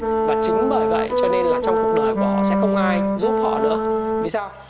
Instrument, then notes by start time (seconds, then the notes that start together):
bassoon
0.00 A3
1.08 B3
1.61 A3
2.13 G3
3.19 A3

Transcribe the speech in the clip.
Và chính bởi vậy cho nên là trong cuộc đời của họ sẽ không ai giúp họ nữa. Vì sao?